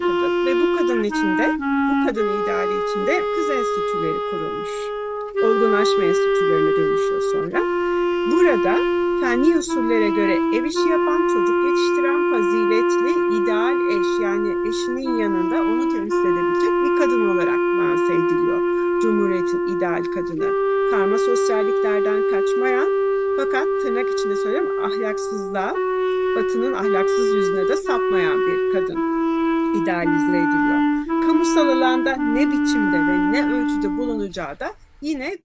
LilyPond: \new Staff \with { instrumentName = "clarinet" } { \time 4/4 \tempo 4 = 56 f'4 dis'8 cis'8 gis'2~ | gis'4 g'2 f'4~ | f'4 e'4 f'2~ | f'2 e'4 f'4~ |
f'2. g'4~ | g'1 | fis'4 g'4 fis'4 e'4 | d'4 e'4 d'2 | }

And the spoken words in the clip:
kadın ve bu kadının içinde bu kadın ideali içinde kız enstitüleri kurulmuş. Olgunlaşma enstitülerine dönüşüyor sonra. Burada fenli usullere göre ev işi yapan, çocuk yetiştiren faziletli, ideal eş yani eşinin yanında onu temsil edebilecek bir kadın olarak lanse ediliyor. Cumhuriyetin ideal kadını. Karma sosyalliklerden kaçmayan fakat tırnak içinde söylüyorum ahlaksızlığa Batı'nın ahlaksız yüzüne de sapmayan bir kadın idealize ediliyor. Kamusal alanda ne biçimde ve ne ölçüde bulunacağı da yine